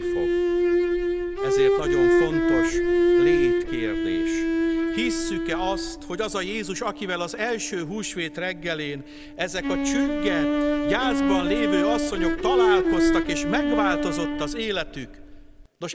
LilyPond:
\new Staff \with { instrumentName = "viola" } { \time 4/4 \tempo 4 = 131 f'2. g'4 | f'4 e'4 f'2 | e'1~ | e'4 d'2.~ |
d'1~ | d'4 cis'4 d'2 | cis'4 d'4. e'8 fis'4 | e'4 d'2. | }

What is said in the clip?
fog. Ezért nagyon fontos létkérdés. Hisszük-e azt, hogy az a Jézus, akivel az első húsvét reggelén ezek a csügget, gyászban lévő asszonyok találkoztak, és megváltozott az életük? Nos,